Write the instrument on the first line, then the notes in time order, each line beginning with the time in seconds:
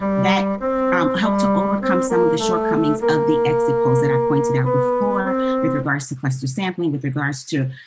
bassoon
0.00 G3
0.59 C4
1.22 G3
1.81 C4
2.09 A#3
2.38 A3
3.00 A#3
4.63 B3
5.23 C4